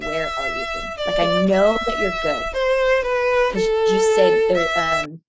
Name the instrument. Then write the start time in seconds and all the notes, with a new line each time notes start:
violin
0.01 E5
0.97 D5
1.52 E5
2.53 C5
3.02 B4
3.55 A4
4.54 E5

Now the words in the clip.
where are you? Like I know that you're good. Because you said there um